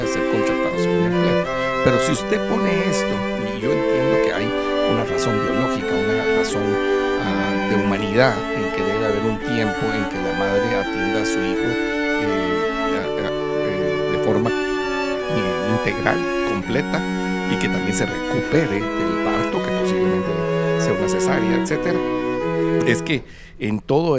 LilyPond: <<
  \new Staff \with { instrumentName = "violin" } { \time 4/4 \tempo 4 = 83 c''4. d''8 e''4 d''4~ | d''4 c''4 d''4 e''4 | fis''4 g''2 e''4~ | e''4 fis''4 g''2 |
fis''4 e''4 d''2 | a''4 gis''2 fis''4~ | fis''2 e''4 dis''8 cis''8~ | cis''2 b'2 | }
  \new Staff \with { instrumentName = "violin" } { \time 4/4 g'4 a'8 b'8 c''4 b'4~ | b'4 a'4 g'2 | a'4 g'4 b'4 a'4~ | a'2 b'4 a'4~ |
a'1 | d''2 cis''4 ais'4~ | ais'4 b'2.~ | b'4 ais'4 fis'4 gis'4 | }
  \new Staff \with { instrumentName = "viola" } { \time 4/4 e'4 f'4 g'2~ | g'4 e'4 d'4 c'4~ | c'4 d'2 cis'4~ | cis'4 d'2 e'4~ |
e'8 d'4 cis'8 fis'2~ | fis'2 f'4 cis'4~ | cis'4 dis'4 e'4 fis'4 | gis'4 fis'8 e'8 dis'4 e'4 | }
  \new Staff \with { instrumentName = "cello" } { \time 4/4 c'4 f4 c4 g4~ | g4 a4 b4 c'4 | a4 b4 g4 a4~ | a4 d'8 cis'8 b4 cis'4 |
d'4 a4 d2 | d'8 cis'8 b4 cis'4 fis4~ | fis4 b8 ais8 gis4 fis4 | e4 fis4 b,4 e4 | }
>>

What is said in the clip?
de ser contratados en un empleo. Pero si usted pone esto, y yo entiendo que hay una razón biológica, una razón ah, de humanidad en que debe haber un tiempo en que la madre atienda a su hijo eh, eh, de forma i- integral, completa, y que también se recupere del parto, que posiblemente sea una cesárea, etcétera, es que en todo